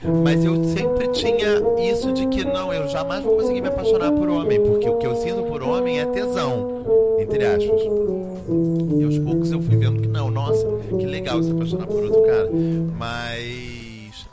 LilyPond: \new Staff \with { instrumentName = "tuba" } { \time 4/4 \tempo 4 = 149 e2 b4 ais8 gis8 | ais4 c'4 cis'2 | a8 b8 cis'8 a8 d'4 gis4 | ais2 b2~ |
b4 a4 gis4 a8 gis8 | fis4 e4 d4 e4 | a,2 a8 gis8 fis4 | e4 fis8 gis8 a4 e4 | }